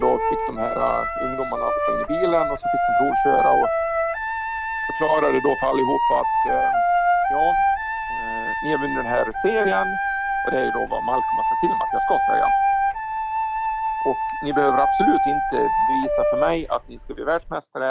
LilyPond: \new Staff \with { instrumentName = "flute" } { \time 4/4 \tempo 4 = 116 a'4 e''2 d''4 | e''4 f''4 g''4 e''4 | a''2. ais''4 | a''8 g''8 f''4 g''4 a''4~ |
a''2 g''2~ | g''4 a''2 g''4~ | g''4 a''2. | g''2 a''4 d''4 | }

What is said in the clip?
då fick de här ungdomarna hoppa in i bilen och så fick de provköra och förklarade då för allihopa att ja, eh, ni har vunnit den här serien och det är ju då vad Malcolm har sagt till mig att jag ska säga. Och ni behöver absolut inte bevisa för mig att ni ska bli världsmästare